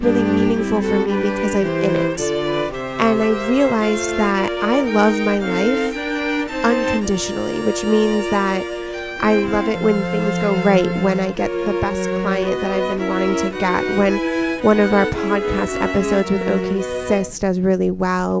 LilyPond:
<<
  \new Staff \with { instrumentName = "violin" } { \time 4/4 \tempo 4 = 111 g'4. a'8 b'4 c''4 | d''4 e''2 f''4 | d''4 g''4 f''4 g''4 | a''4 ais''2.~ |
ais''8 g''4 f''2~ f''8~ | f''4 cis''2 dis''4 | e''4 fis''4 gis''4 fis''4 | e''2. dis''4 | }
  \new Staff \with { instrumentName = "violin" } { \time 4/4 d'4 e'8 fis'8 g'2 | a'8 b'8 c''2. | ais'2 a'4 ais'4 | c''4 d''2.~ |
d''4 c''2.~ | c''4 ais'2 b'4 | ais'4 b'2~ b'8 a'8 | gis'4 fis'8 gis'8 ais'4 b'4 | }
  \new Staff \with { instrumentName = "viola" } { \time 4/4 b4 c'4 d'4 e'4 | f'4 g'2 f'4~ | f'4 dis'4 c'4 d'4 | dis'4 f'2.~ |
f'4 e'4 a'2~ | a'4 f'4 fis'2 | e'4 fis'4 e'4 dis'4 | e'8 dis'8 cis'4 fis'2 | }
  \new Staff \with { instrumentName = "cello" } { \time 4/4 g,4 g2 e4 | d4 c4 ais4 a4 | ais4 dis'2 d'4 | c'4 ais2.~ |
ais4 c'4 f2~ | f4 ais4 fis4 b4 | cis'4 dis'4 e'4 b4 | cis'8 b8 ais8 gis8 fis4 b4 | }
>>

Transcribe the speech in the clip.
really meaningful for me because I'm in it. And I realized that I love my life unconditionally, which means that I love it when things go right, when I get the best client that I've been wanting to get, when one of our podcast episodes with OK Sis does really well,